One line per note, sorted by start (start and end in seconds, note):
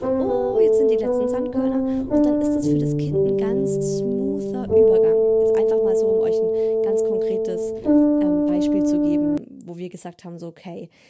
0.01 0.27 C4
0.27 0.53 B3
0.53 1.02 A3
1.02 1.53 B3
1.53 2.05 C4
2.10 2.62 D4
2.62 3.11 D3
3.11 4.68 G3
4.69 7.82 A3
7.85 9.37 D4